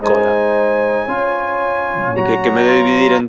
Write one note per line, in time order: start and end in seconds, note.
0.00 1.07 G#3
0.00 1.08 D#4
0.00 1.04 C5
0.00 2.16 G#5
1.04 2.14 C#4
1.04 2.15 F4
1.04 3.19 C#5
2.16 3.21 F#3
2.16 2.67 F#4
2.16 3.21 A#5
2.67 3.20 F4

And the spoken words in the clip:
cola. Y que, que me de dividir en